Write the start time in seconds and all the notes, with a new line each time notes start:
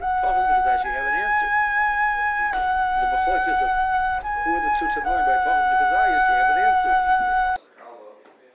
0.00 F#5
0.83 G#5
2.51 F#5
4.23 G#5
5.03 F#5